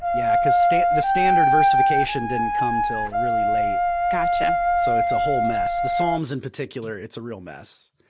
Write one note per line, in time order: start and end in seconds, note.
0.00 1.02 F5
1.02 2.05 G5
2.06 3.09 G#5
3.11 6.18 F5